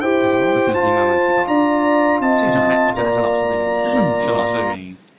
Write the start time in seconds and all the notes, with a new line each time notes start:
0.00 E4 G4 C5 G5
0.73 F4 A5
1.46 D4 D5 A#5
2.20 C4 D#5 A5
2.96 A#3 D5 A#5